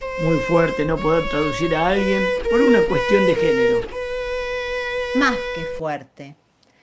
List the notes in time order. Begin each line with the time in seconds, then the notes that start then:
0.01 C5
0.97 C#5
1.92 B4
2.44 A#4
2.89 B4
3.34 A#4
3.91 B4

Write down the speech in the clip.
Muy fuerte no poder traducir a alguien por una cuestión de género. Más que fuerte.